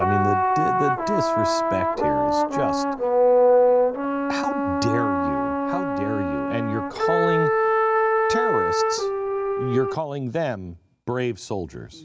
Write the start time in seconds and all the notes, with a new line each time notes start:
0.00 F#4
0.97 E4
1.99 D4
2.49 C#4
2.97 B3
3.94 C#4
6.99 A4
8.98 G4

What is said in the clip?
I mean, the the disrespect here is just how dare you? How dare you? And you're calling terrorists, you're calling them brave soldiers.